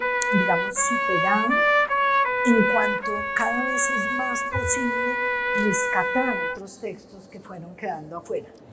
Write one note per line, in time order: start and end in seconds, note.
0.00 0.75 B4
0.75 1.49 C#5
1.49 1.86 D5
1.89 2.25 C#5
2.25 3.00 B4
3.02 4.51 C#5
4.51 6.57 B4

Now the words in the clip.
digamos, superado en cuanto cada vez es más posible rescatar otros textos que fueron quedando afuera.